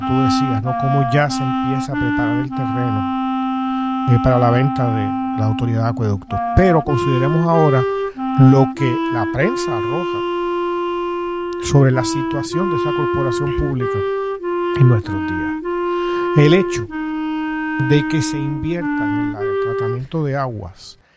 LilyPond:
\new Staff \with { instrumentName = "clarinet" } { \time 4/4 \tempo 4 = 96 c'4 ais4 c'4 d'4 | c'1~ | c'2 ais4 f'4 | g'4 c'4 e'4 f'4~ |
f'2. e'4 | f'2 g'4 f'4 | dis'4 f'2 dis'4~ | dis'2 d'4 g'4 | }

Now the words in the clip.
tú decías, ¿no? Cómo ya se empieza a preparar el terreno eh, para la venta de la autoridad de acueductos. Pero consideremos ahora lo que la prensa arroja sobre la situación de esa corporación pública en nuestros días. El hecho de que se invierta en el, tratamiento de aguas